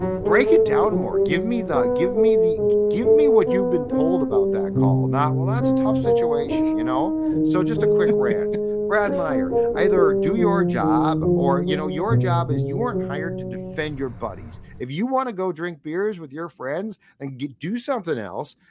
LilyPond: \new Staff \with { instrumentName = "tuba" } { \time 4/4 \tempo 4 = 139 fis8 gis8 a8 gis8 fis8 g8 fis4 | b4 a4 gis4 a4 | b4 c'4 g4 c4~ | c4 c'4 ais4 dis'4~ |
dis'4 dis4 gis2~ | gis4 cis'8 c'8 ais8 gis8 g4 | f4 dis4 f4 fis4 | b,4 cis4 fis2 | }